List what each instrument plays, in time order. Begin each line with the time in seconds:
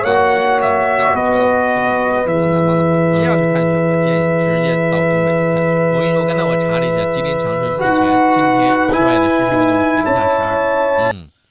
0.00 tuba A#3, trombone F#4, horn C#5, trumpet F#5
0.61 trumpet E5
1.14 tuba B3, horn B4, trumpet D#5
2.25 tuba E3, trombone G#4, trumpet E5
7.78 tuba D#4, trombone F#4, trumpet F#5
8.91 trombone E4, tuba E4, trumpet G#5
9.48 tuba D#4
10.04 tuba C#4, horn C#5, trumpet A5